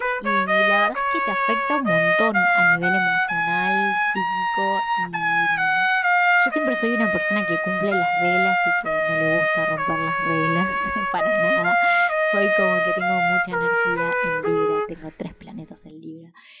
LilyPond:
\new Staff \with { instrumentName = "trumpet" } { \time 4/4 \tempo 4 = 129 b'8 cis''8 dis''4 cis''2 | dis''4 f''4 fis''4 gis''4~ | gis''4 ais''2 gis''4 | fis''4 f''4 dis''2~ |
dis''4 f''2 dis''4~ | dis''4 cis''2. | dis''4 f''4 dis''2 | f''4 ais'4 b'4 gis'4 | }